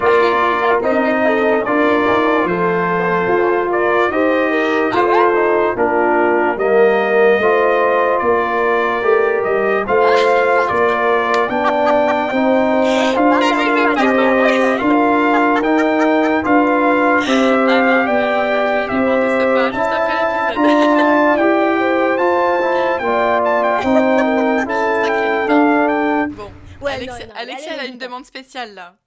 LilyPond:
<<
  \new Staff \with { instrumentName = "trumpet" } { \time 4/4 \tempo 4 = 73 d''4 dis''4 d''4 c''4~ | c''8 d''8 dis''4 c''4 ais'4 | dis''2 d''4. dis''8 | f''4 d''4 g''2 |
f''4 dis''4 f''4 g''4 | f''4 e''8 f''8 g''4 e''4 | a''4 ais''8 a''8 g''4 a''4 | g''8 a''16 g''4~ g''16 a''8 g''8 f''8 g''8 | }
  \new Staff \with { instrumentName = "horn" } { \time 4/4 ais'4. a'8 ais'4 a'4~ | a'8 ais'8 c''8 ais'8 a'4 f'4 | ais'4 c''4 ais'2 | c''4 ais'4 d''4 c''4~ |
c''8 ais'8 c''4 ais'2 | b'4 c''4 d''4 c''4 | e''4 d''4. c''4. | d''4 c''8 ais'8 a'2 | }
  \new Staff \with { instrumentName = "trombone" } { \time 4/4 f'4 dis'4 f'2~ | f'4 g'4 f'8 dis'8 d'4 | ais4 f'2 g'4 | f'2 d'4 dis'4 |
f'4 g'4 f'4 dis'4 | f'4 g'2. | e'4 f'4 g'4 f'8 e'8 | f'4 dis'4 e'4 d'4 | }
  \new Staff \with { instrumentName = "tuba" } { \time 4/4 ais4 c'4 d'8 dis'8 f4 | f'4 dis'4 f'4 ais4 | g4 a4 ais4 a8 g8 | a4 ais4 b4 c'4 |
d'4 c'4 d'4 dis'4 | d'4 c'4 b4 c'4 | cis'4 d'4 e'4 f'4 | ais4 c'4 cis'4 d'4 | }
>>